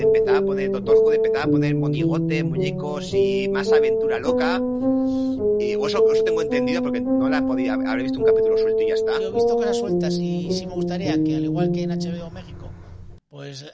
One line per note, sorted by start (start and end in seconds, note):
0.00 0.25 A3
0.25 0.82 G3
0.85 1.42 A3
1.43 1.96 D3
1.96 2.53 E3
2.54 3.11 F#3
3.11 3.65 G3
3.65 4.21 A3
4.25 4.81 B3
4.81 5.37 C4
5.38 5.94 G#3
5.94 6.49 A3
6.49 7.05 B3
7.05 8.18 C4
8.18 9.32 A3
9.33 9.87 A#3
9.87 10.43 F3
10.47 10.75 F#3
10.75 11.03 F3
11.04 11.56 D#3
11.56 12.13 F3